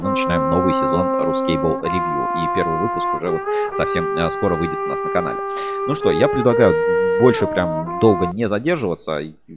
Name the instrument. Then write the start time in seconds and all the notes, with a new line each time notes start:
trombone
0.00 C4
1.83 F4
3.26 G4
3.45 G#4
3.71 G4
6.00 G#4
6.49 A#4
7.39 D#4
7.85 F4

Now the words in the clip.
мы начинаем новый сезон Ruscable Review. И первый выпуск уже вот совсем э, скоро выйдет у нас на канале. Ну что, я предлагаю больше прям долго не задерживаться.